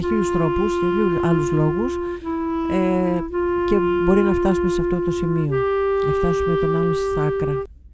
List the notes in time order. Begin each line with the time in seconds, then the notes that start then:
0.00 F4
2.21 E4
3.30 F4
5.48 G4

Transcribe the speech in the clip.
χίλιους τρόπους, για χίλιους άλλους λόγους ε, και μπορεί να φτάσουμε σε αυτό το σημείο, να φτάσουμε τον άλλον στα άκρα.